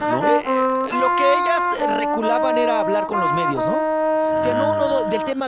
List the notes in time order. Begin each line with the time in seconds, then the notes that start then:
0.00 D#4
0.21 D4
0.45 C4
0.90 F4
1.78 D4
2.21 D#4
3.12 F4
3.55 D#4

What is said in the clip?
¿no? eh, lo que ellas reculaban era hablar con los medios, ¿no? O sea, no, no, no, del tema